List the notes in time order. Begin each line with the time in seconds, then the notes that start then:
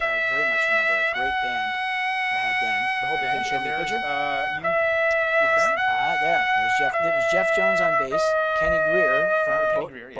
0.00 E5
1.14 F#5
4.63 E5
5.76 F#5
6.92 E5
8.11 D#5